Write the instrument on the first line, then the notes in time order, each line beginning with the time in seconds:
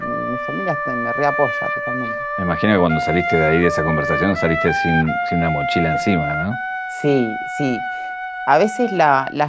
trumpet
0.00 D5
2.88 F5
3.61 D5
4.34 E5
4.67 G5
5.06 F5
6.49 F#5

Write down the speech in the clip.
mi, mi, familia me reapoya totalmente. Me imagino que cuando saliste de ahí de esa conversación saliste sin, sin una mochila encima, ¿no? Sí, sí. A veces la, la